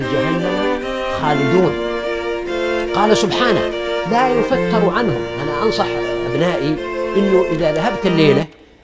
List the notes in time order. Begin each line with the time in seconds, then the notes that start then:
0.00 C4 D#4 G4 C5
0.38 B3 D4 D5
0.81 C4 D#5
1.22 A3 F4 F5
1.61 A#3 D5
2.03 F4 A#4
2.46 A3 C5 F5
2.85 A#3 A#4 D5
3.30 A3 C5 D#5
3.70 A#3 A#4 D5
4.08 D#3 G4 C5
4.51 F3 F4 A4
4.91 A#2 A#4 D5
6.40 A#3
6.75 A3 C5
7.60 A#3 A#4 D5
8.00 G3 G4 D#5